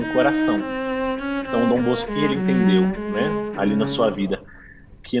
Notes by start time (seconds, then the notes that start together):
0.00 D#4
0.60 C4
1.19 C#4
1.45 C4
1.78 A#3
2.07 G#3
2.34 F#3
2.95 G#3
3.56 C#3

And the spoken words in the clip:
o coração. Então, Dom Bosco, o que ele entendeu, né, ali na sua vida? Que